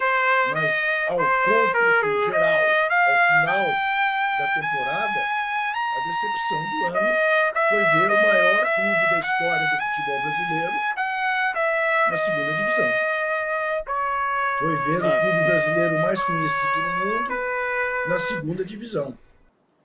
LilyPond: \new Staff \with { instrumentName = "trumpet" } { \time 4/4 \tempo 4 = 104 c''4 dis''4 c''4 ais'8 gis'8 | dis''4 f''4 g''2 | gis''2 ais''2 | dis''4 e''4 dis''4 e''4 |
fis''4 gis''2 fis''4 | e''4 dis''2. | cis''2 dis''2 | cis''2 b'2 | }